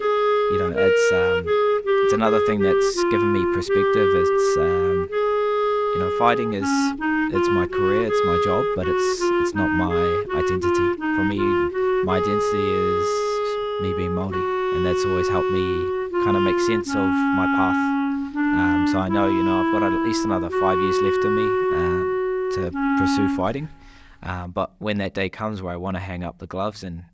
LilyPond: \new Staff \with { instrumentName = "clarinet" } { \time 4/4 \tempo 4 = 82 gis'4 ais'4 gis'8 g'8 gis'8 g'8 | f'4 g'2 gis'4~ | gis'4 cis'8 dis'8 f'8 fis'8 gis'4 | fis'8 f'8 dis'8 gis'8 fis'8 f'8 dis'8 f'8 |
fis'8 gis'2. fis'8~ | fis'2 f'4 cis'4~ | cis'4 d'4 e'2 | fis'2. cis'4 | }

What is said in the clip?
you know, it's um, it's another thing that's given me perspective. It's um, you know, fighting is it's my career, it's my job, but it's it's not my identity. For me, my identity is me being Maori, and that's always helped me kind of make sense of my path. Um, so I know, you know, I've got at least another five years left in me um, to pursue fighting. Um, but when that day comes where I want to hang up the gloves and,